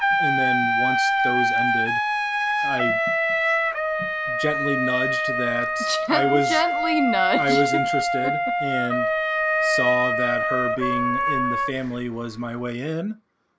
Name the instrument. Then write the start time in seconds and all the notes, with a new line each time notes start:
trumpet
0.00 G5
1.86 G#5
2.79 E5
3.74 D#5
6.09 F5
8.89 D#5
10.79 C#5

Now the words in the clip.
and then once those ended, I gently nudged that I was gently nudged I was interested and saw that her being in the family was my way in,